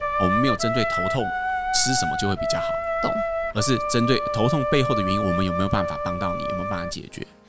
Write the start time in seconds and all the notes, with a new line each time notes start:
0.00 D5
0.59 E5
1.17 F#5
2.36 E5
3.55 D5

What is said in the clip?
我们没有针对头痛吃什么就会比较好，懂？而是针对头痛背后的原因，我们有没有办法帮到你？有没有办法解决？